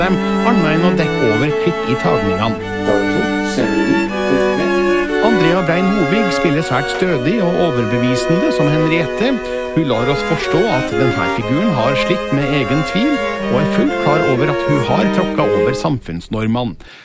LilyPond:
<<
  \new Staff \with { instrumentName = "violin" } { \time 4/4 \tempo 4 = 121 e''2 fis''4 e''4~ | e''4~ e''16 fis''2 a''8.~ | a''16 gis''2 fis''4 f''8.~ | f''4~ f''16 fis''4 dis''4.~ dis''16~ |
dis''1 | f''4 fis''4 f''4 dis''4~ | dis''4 f''2 dis''4 | f''4 cis''4 dis''4 c''4 | }
  \new Staff \with { instrumentName = "violin" } { \time 4/4 a'1~ | a'1~ | a'16 d''4 cis''4 a'8 b'8 cis''8.~ | cis''2~ cis''16 b'4.~ b'16~ |
b'1~ | b'4 cis''8 dis''8 gis'8 ais'8 c''4~ | c''4 cis''2. | c''4 ais'2 gis'4 | }
  \new Staff \with { instrumentName = "viola" } { \time 4/4 cis'2 d'4 cis'4~ | cis'4~ cis'16 d'2 e'8.~ | e'16 fis'4 f'4 fis'4 gis'8.~ | gis'4~ gis'16 fis'2~ fis'8.~ |
fis'1 | gis'4 fis'8 dis'8 f'8 g'8 gis'4~ | gis'2 ais'2 | f'2 dis'2 | }
  \new Staff \with { instrumentName = "cello" } { \time 4/4 g4. fis8 e8 d8 a4~ | a4~ a16 d'2 cis'8.~ | cis'16 b4 cis'8 d'4. cis'8.~ | cis'4~ cis'16 ais4 b4.~ b16~ |
b1 | ais8 gis8 ais8 c'8 cis'4 gis4~ | gis4 cis'8 c'8 ais8 gis8 g4 | a4 ais8 gis8 g4 gis4 | }
>>